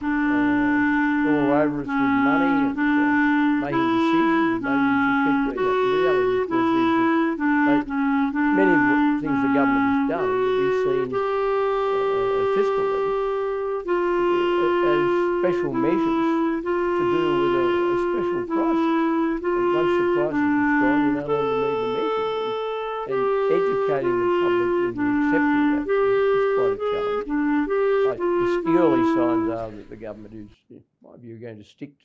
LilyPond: \new Staff \with { instrumentName = "clarinet" } { \time 4/4 \tempo 4 = 65 d'2 cis'4 d'4 | e'4 cis'4 fis'4 e'4 | d'8 cis'8 d'4 cis'4 fis'4 | g'2. f'4~ |
f'4 e'4 f'2 | e'4 f'4 d'4 a'4~ | a'4 g'4 f'4 d'4 | g'4 gis'8 d'8 g'8 f'8 e'4 | }